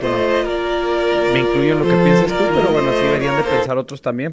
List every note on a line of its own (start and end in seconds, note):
0.00 0.44 A3
0.00 3.42 F4
0.00 0.44 C5
0.00 0.48 D#5
0.44 1.82 A#3
0.44 1.82 A#4
0.44 1.82 D5
1.82 2.28 F3
1.82 2.28 A4
1.82 2.28 C5
2.28 2.76 A#3
2.28 2.74 A#4
2.28 2.51 D5
2.53 3.19 D#5
2.74 3.20 A3
2.74 3.20 C5
3.19 3.66 A#3
3.19 3.46 A#4
3.19 3.42 C#5
3.42 3.65 D#4
3.42 3.67 A4
3.42 3.66 C5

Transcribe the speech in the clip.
Bueno, me incluyo en lo que piensas tú, pero bueno, así deberían de pensar otros también,